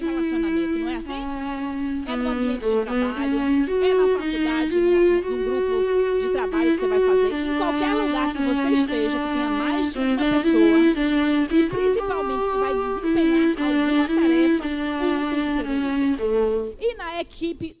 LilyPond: \new Staff \with { instrumentName = "viola" } { \time 4/4 \tempo 4 = 115 e'2 cis'2 | b4 a8 b8 cis'4 fis'4 | dis'4 f'4 fis'2~ | fis'8 e'8 fis'4 d'2 |
cis'4 d'2 c'8 d'8 | e'4 d'4 e'8 fis'8 g'4~ | g'4 e'4 d'4 e'4 | d'2 cis'4 a4 | }